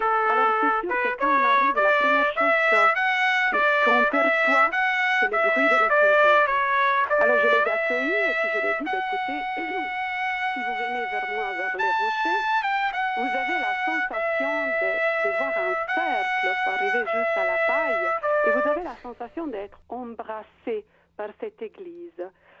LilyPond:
\new Staff \with { instrumentName = "trumpet" } { \time 4/4 \tempo 4 = 102 a'4. b'8 cis''4 d''4 | e''4 fis''4 d''4 e''4 | fis''4 e''4 d''4 cis''4 | d''4 e''2 fis''4~ |
fis''1 | a''4. g''8 fis''2 | e''2. fis''4~ | fis''4 e''2 d''4 | }